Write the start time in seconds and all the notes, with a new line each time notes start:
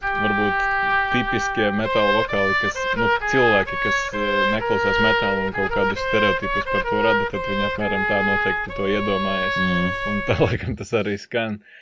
0.01 G4
1.83 C5
2.28 D5
2.74 C5
2.96 A#4
3.20 G#4
3.66 C#5
4.12 C5
4.59 A#4
5.53 G#4
5.70 A#4
5.95 C5
6.41 C#5
6.65 C5
6.84 A#4
7.33 C5
7.79 G#4
8.68 C#5